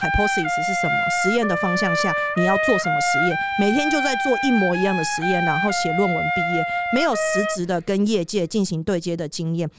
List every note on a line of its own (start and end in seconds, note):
0.00 0.44 G5
0.44 1.39 F5
1.41 2.35 D5
2.35 2.83 D#5
2.84 3.30 F5
3.30 4.72 G5
4.72 5.20 G#5
5.21 5.68 G5
5.68 7.11 F5
7.12 7.59 D#5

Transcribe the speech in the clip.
Hypothesis 是什么？实验的方向下，你要做什么实验？每天就在做一模一样的实验，然后写论文毕业，没有实质的跟业界进行对接的经验。